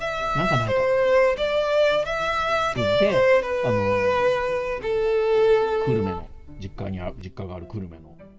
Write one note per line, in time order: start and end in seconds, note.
0.00 0.67 E5
0.67 1.36 C5
1.37 2.05 D5
2.05 2.74 E5
2.76 3.10 D5
3.10 3.42 C5
3.42 4.80 B4
4.82 6.20 A4